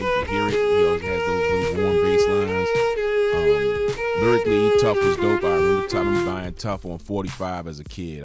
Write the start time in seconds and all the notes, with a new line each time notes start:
0.00 B4
0.26 A#4
0.51 G#4
1.01 A#4
1.75 G#4
2.47 A#4
2.96 G#4
3.96 A#4
4.44 G#4
4.94 G4
5.18 F4
5.41 G4
5.90 F4